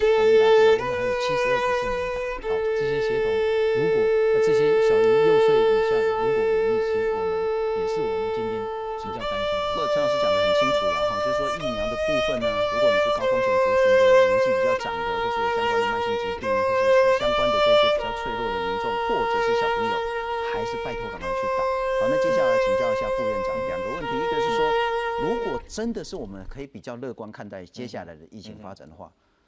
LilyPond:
\new Staff \with { instrumentName = "violin" } { \time 4/4 \tempo 4 = 75 a'4 b'2 a'4~ | a'1~ | a'2.~ a'8 d''8~ | d''2~ d''8 dis''4 d''8~ |
d''8 c''2 ais'4.~ | ais'8 c''4 d''4 ais'4.~ | ais'2~ ais'8 c''4.~ | c''2 ais'2 | }